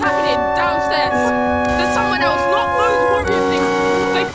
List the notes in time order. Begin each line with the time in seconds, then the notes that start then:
0.00 C#4 F#4 D5 A5
1.10 B3 G#5
2.17 C#4 F4 C#5
2.72 B4
3.22 F#3 C#4 A#4 F#5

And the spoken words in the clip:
happening downstairs. There's someone else, not those warrior things. They've